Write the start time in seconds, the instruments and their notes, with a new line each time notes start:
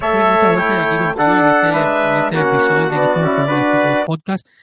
0.00 bassoon A3, trombone A4, trumpet C#5, clarinet E5
0.56 trombone E4, clarinet G5
1.17 bassoon D4, trombone D4, trumpet A4, clarinet F#5
1.72 bassoon G#3, trumpet B4, clarinet E5
2.31 bassoon A#3, trombone C#4, trumpet F#4, clarinet F#5
2.88 bassoon B3, trombone D4, clarinet D5
3.19 bassoon C#4, trombone E4
3.46 bassoon D4, trombone F#4, trumpet B4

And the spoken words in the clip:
fui muchas veces aquí contigo en este, en este episodio, en estos eh, podcasts,